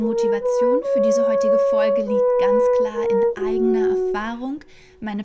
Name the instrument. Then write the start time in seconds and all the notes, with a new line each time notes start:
horn
0.00 A#4
0.41 B4
0.81 C#5
2.06 B4
2.93 A#4
3.37 F#4